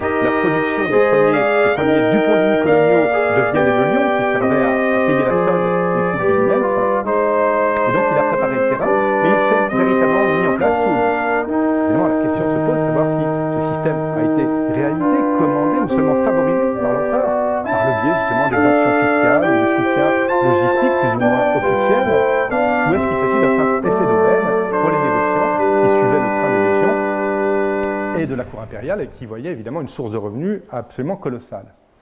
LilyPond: <<
  \new Staff \with { instrumentName = "trumpet" } { \time 4/4 \tempo 4 = 68 dis''4. f''8 g''4 f''4 | g''4 dis''4 d''2 | c''2 d''4 dis''4 | f''4 g''2.~ |
g''1 | a''4 f''4 g''4 a''4 | g''4. f''8 e''4 d''4 | c''4 b'2. | }
  \new Staff \with { instrumentName = "horn" } { \time 4/4 ais'4 c''8 d''8 dis''4 d''4~ | d''4 c''2 b'4 | c''2 b'4 g'4 | ais'1~ |
ais'4 b'4 c''4 d''4 | e''4 d''4. c''4. | d''8 b'8 c''8 d''8 g'4 a'4~ | a'4 g'2. | }
  \new Staff \with { instrumentName = "trombone" } { \time 4/4 g'4 gis'4 ais'4. gis'8 | g'2 gis'4 g'8 f'8 | dis'4 d'8 c'8 d'4 c'4 | d'4 dis'2.~ |
dis'4 f'4 g'4. fis'8 | e'4 a'4 g'4 f'8 e'8 | d'8 f'8 e'8 d'8 c'4 a4 | d'1 | }
  \new Staff \with { instrumentName = "tuba" } { \time 4/4 dis'4 gis4 dis'4 ais4 | b4 c'4 f4 g4 | gis2 g4 c'4 | ais4 dis'4 dis2 |
dis'4 d'4 c'4 b4 | cis'4 d'4 e'4 f'4 | b8 g8 a8 b8 c'4 fis4~ | fis4 g2. | }
>>